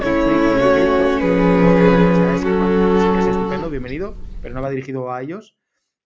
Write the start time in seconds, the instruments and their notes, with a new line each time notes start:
0.00 cello A3, viola C#4, violin E4 C#5
0.60 violin F#4
1.19 cello F3, violin G#4 B4
2.39 cello F#3, violin F#4 A4